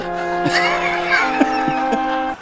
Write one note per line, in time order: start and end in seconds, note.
0.00 1.18 F3
0.00 1.18 F4
0.00 1.17 G#4
0.00 1.17 F5
1.17 2.34 C4
1.17 2.34 D#4
1.17 1.76 A4
1.17 2.34 G5
1.77 2.34 C5